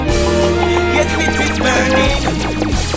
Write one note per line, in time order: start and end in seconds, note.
0.00 1.03 A#3
0.00 1.08 F4
0.00 0.54 D5
0.06 1.59 A#4
0.54 1.03 F5
1.03 1.60 D#4
1.03 2.10 D#4
1.03 1.55 G5
1.59 2.10 C4
1.59 2.10 C5
1.59 2.10 G#5